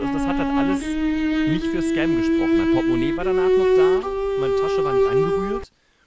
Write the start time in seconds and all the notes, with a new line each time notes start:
0.00 C#4
0.81 D#4
1.60 E4
3.20 F#4
4.01 G4